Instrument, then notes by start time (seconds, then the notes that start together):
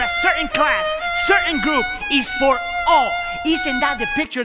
violin
0.00 F5
0.51 D#5
1.00 F5
1.50 F#5
2.00 G#5
2.25 F#5
2.50 F5
3.51 F#5
3.98 G#5